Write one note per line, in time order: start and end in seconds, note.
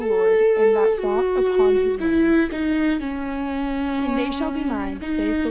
0.00 0.97 A4
0.97 1.97 F#4
2.00 2.50 E4
2.51 3.00 D#4
3.00 5.00 C#4
5.01 5.50 D#4